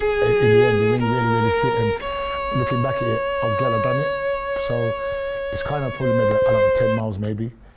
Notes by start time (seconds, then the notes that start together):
0.00 G#4
0.99 A#4
2.00 C#5
6.00 C5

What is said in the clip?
eh, in the end. It made me really really fit, and looking back at it, I'm glad I done it. So it's kind of probably maybe, I don't know, 10 miles maybe.